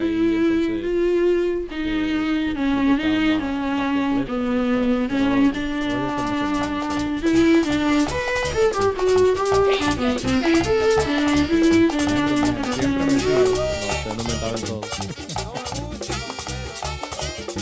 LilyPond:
\new Staff \with { instrumentName = "viola" } { \time 4/4 \tempo 4 = 141 e'2 f'2 | dis'2 cis'4 dis'4 | cis'2 b2 | cis'4 d'2.~ |
d'4 e'4 d'4 b'4 | a'8 g'8 fis'4 g'4 d'8 b8 | c'8 e'8 a'4 d'4 e'4 | d'4. cis'16 b16 cis'4 fis'4 | }